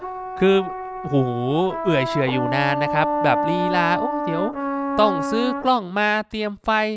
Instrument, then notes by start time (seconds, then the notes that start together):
trombone
0.00 F#4
1.69 E4
2.30 D4
4.52 C#4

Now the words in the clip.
คือโหเอื่อยเฉื่อยออยู่นานนะครับ แบบลีลา โอ้เดี๋ยวต้องซื้อกล้องมาเตรียมไฟ